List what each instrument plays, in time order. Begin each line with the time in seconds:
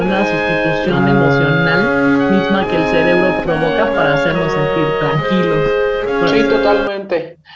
0.00 double bass G#3, horn D#4, clarinet C5, oboe G#5
0.89 double bass C#3, horn C#4, clarinet G#4, oboe F5
1.77 double bass C#4
2.19 oboe F#5
2.61 double bass C4, horn D#4, oboe G#5
3.45 double bass A#3, horn C#4, clarinet C#5, oboe F#5
3.90 double bass G#3, oboe F5
4.31 double bass F#3, horn A#4, oboe D#5
5.17 double bass G#3, horn G#4, clarinet C5
6.05 double bass C#4, clarinet C#5, oboe F5
6.47 clarinet C5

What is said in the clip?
una sustitución emocional misma que el cerebro provoca para hacernos sentir tranquilos. Sí, totalmente.